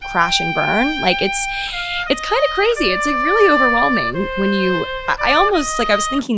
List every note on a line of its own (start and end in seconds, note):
0.01 1.72 G5
1.72 2.05 F5
2.05 2.74 D#5
2.75 4.13 D5
4.13 5.17 C5
5.17 5.52 D5
5.52 6.21 D#5